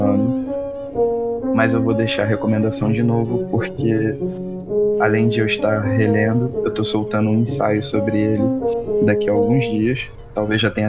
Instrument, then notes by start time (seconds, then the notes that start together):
tuba
0.00 C4
0.46 C#4
0.95 A#3
1.41 C4
1.88 C#4
2.81 C#3
3.28 F#3
3.77 C#3
4.19 F#3
4.68 G#3
5.58 C#4
5.83 C4
6.05 A#3
6.54 G#3
7.48 C#3
7.92 C#4
8.37 C4
8.60 A#3
8.86 G#3
9.32 A#3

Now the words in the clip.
ano. Mas eu vou deixar a recomendação de novo porque além de eu estar relendo, eu estou soltando um ensaio sobre ele daqui a alguns dias. Talvez já tenha